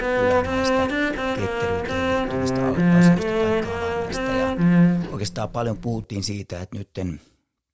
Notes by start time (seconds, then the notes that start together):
0.00 B3
0.45 C4
0.89 D4
1.16 C4
1.38 A#3
1.88 C4
2.27 C3
2.76 F3
3.17 A3
3.63 A#3
4.13 C4
4.57 F3